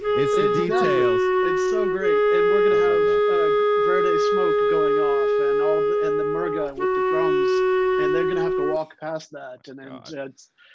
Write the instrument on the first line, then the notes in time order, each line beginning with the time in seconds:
clarinet
0.00 G#4
0.67 F#4
1.99 G#4
6.77 F#4